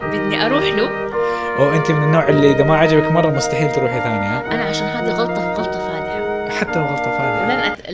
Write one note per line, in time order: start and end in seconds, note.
0.00 0.58 D#3
0.00 1.11 G4
0.00 7.19 A#4
0.00 1.10 D#5
0.58 1.11 G3
1.11 1.64 A#3
1.11 2.22 F4
1.11 2.21 D5
1.64 2.19 G#3
2.21 2.78 G3
2.21 3.89 D#4
2.21 3.32 D#5
2.78 3.34 D#3
3.33 4.45 A#3
3.33 4.43 F5
3.89 4.44 D4
4.43 4.99 D#3
4.43 6.66 D#4
4.43 5.26 F#5
4.99 5.55 F3
5.28 5.56 F5
5.57 6.11 F#3
5.57 6.67 F#5
6.11 6.67 G#3
6.66 7.75 A#3
6.66 7.75 D4
6.66 7.75 F5
7.19 7.75 G#4